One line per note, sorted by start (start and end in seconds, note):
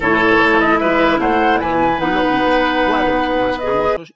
0.00 0.41 A2
0.00 1.97 E4
0.00 0.79 A4
0.00 0.60 C#5
0.44 0.80 A3
0.60 0.78 D#5
0.78 1.18 G#3
0.78 1.20 B4
0.78 1.18 E5
1.18 1.58 A3
1.18 1.59 C5
1.18 1.59 F#5
1.59 2.00 E3
1.59 3.97 B4
1.59 1.99 G#5
1.97 3.97 B3
1.97 3.57 D#4
1.97 3.59 F#5
3.59 3.97 G#4
3.59 3.97 D#5